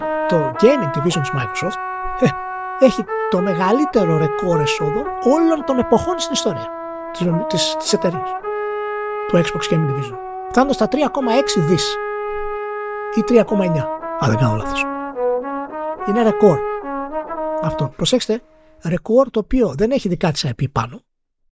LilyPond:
\new Staff \with { instrumentName = "trombone" } { \time 4/4 \tempo 4 = 107 dis'4 e'4 fis'2~ | fis'4. a'8 gis'8 fis'8 gis'4 | a'8 gis'8 fis'4 e'2~ | e'4 dis'4 e'8 fis'8 gis'4~ |
gis'2 fis'2 | gis'1 | dis'4 e'8 dis'8 cis'4 b8 cis'8 | dis'8 fis'8 gis'4 cis'8 dis'16 e'16 dis'4 | }